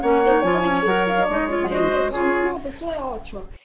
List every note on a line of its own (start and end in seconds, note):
0.00 0.42 A#3
0.00 0.22 C#4
0.00 1.69 C#5
0.00 0.41 F#5
0.24 0.44 D#4
0.41 0.85 F3
0.41 0.63 F4
0.41 0.83 G#5
0.63 0.84 C#4
0.85 1.27 F#3
0.85 1.28 A#4
0.85 1.06 F#5
1.07 1.28 F5
1.29 2.13 G#3
1.29 1.48 D#4
1.29 1.48 D#5
1.48 1.69 F4
1.48 1.69 C#5
1.69 2.12 F#4
1.69 2.11 C5
1.69 2.12 D#5
2.12 2.56 C#3
2.12 2.54 F4
2.12 2.55 G#4
2.12 2.56 C#5